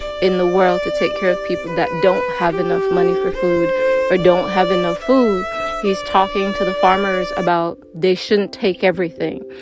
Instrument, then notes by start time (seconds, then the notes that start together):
violin
0.00 D5
1.66 B4
2.50 G4
3.34 C5
4.14 D5
5.00 E5
5.84 D5